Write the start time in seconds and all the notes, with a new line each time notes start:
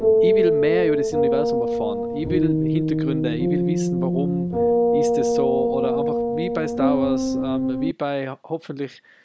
0.00 A3
1.12 A#3
2.25 D#3
3.38 F3
4.52 A#3
6.77 C4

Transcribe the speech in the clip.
ich will mehr über das Universum erfahren. Ich will Hintergründe, ich will wissen, warum ist es so oder einfach wie bei Star Wars, ähm, wie bei hoffentlich